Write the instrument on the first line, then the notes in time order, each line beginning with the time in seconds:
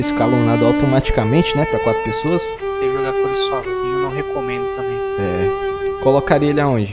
violin
0.00 D4
1.03 A4
2.60 G4
3.64 F#4
4.09 G4